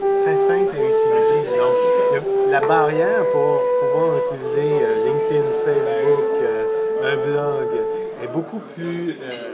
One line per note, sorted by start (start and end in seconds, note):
0.00 0.73 G4
0.76 1.46 A4
1.46 2.19 B4
2.22 2.58 G4
2.58 2.92 A4
2.92 4.38 B4
4.40 8.22 A4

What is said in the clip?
très simples à utiliser. Donc, la barrière pour pouvoir utiliser euh, LinkedIn, Facebook, euh, un blog est beaucoup plus euh,